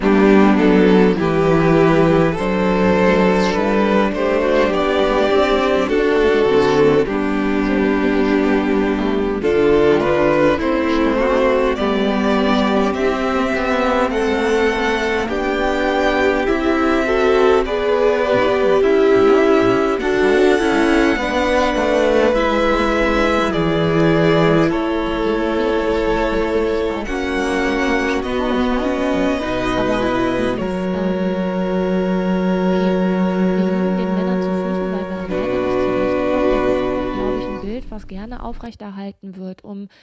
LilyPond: <<
  \new Staff \with { instrumentName = "violin" } { \time 4/4 \tempo 4 = 51 g'8 a'8 b'4 c''4 b'8 c''8 | d''4 a'4 g'2 | a'8 b'8 c''4 d''4 e''4 | fis''4 g''4 e''4 d''4 |
e''4 fis''2 e''4 | d''4 cis''2 fis''4 | dis''2 cis''2~ | cis''2 b'2 | }
  \new Staff \with { instrumentName = "violin" } { \time 4/4 d'4 g'4 a'4. g'16 fis'16 | g'4 fis'4 d'2 | f'4 e'8 fis'8 g'2 | a'4 g'4. a'8 b'4 |
e'4 a'4 b'2 | gis'4 a'2 fis'4~ | fis'4 b'4 ais'2~ | ais'2 fis'2 | }
  \new Staff \with { instrumentName = "viola" } { \time 4/4 b4 e'4 d'2~ | d'4. c'8 b2 | d'4 c'4 b4 c'4~ | c'4 d'4 e'8 fis'8 gis'8 g'8~ |
g'4 fis'8 e'8 d'4 e'4~ | e'2. cis'4 | b8 cis'8 dis'8 e'8 fis'2~ | fis'2 d'2 | }
  \new Staff \with { instrumentName = "cello" } { \time 4/4 g8 fis8 e4 fis4 g8 a8 | b8 c'8 d'8 d8 g2 | d4 a4 g4 c'8 b8 | a4 b4 c'4 b4 |
cis'4 d'8 cis'8 b8 a8 gis4 | e4 a2 ais4 | b4 b,4 fis2~ | fis2 b,2 | }
>>